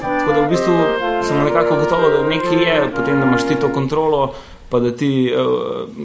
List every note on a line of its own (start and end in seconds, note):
0.00 0.50 B3
0.00 0.51 D4
0.00 0.48 D5
0.00 0.26 G5
0.27 0.48 F5
0.48 0.75 C4
0.48 0.99 G4
0.48 1.46 C5
0.48 0.96 D#5
0.77 1.01 A#3
0.99 1.48 A3
0.99 1.95 F4
0.99 1.23 F5
1.24 1.45 D#5
1.45 1.95 A#3
1.45 2.43 A#4
1.45 1.93 D5
1.95 2.42 D#3
1.95 2.19 G4
1.95 2.91 C5
2.19 2.39 D#4
2.39 2.90 F3
2.39 2.63 F4
2.39 2.91 A4
2.66 2.90 D#4
2.90 3.89 A#2
2.90 3.86 C#4
2.90 3.87 F4
2.90 3.87 A#4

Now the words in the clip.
tako da v bistvu samo nekako gotovo, da nekaj je, potem da imaš ti to kontrolo. Pa da ti uh,